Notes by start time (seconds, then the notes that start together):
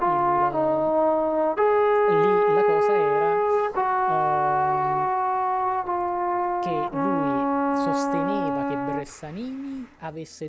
0.00 F4
0.52 D#4
1.56 G#4
3.75 F#4
5.85 F4
6.92 C#4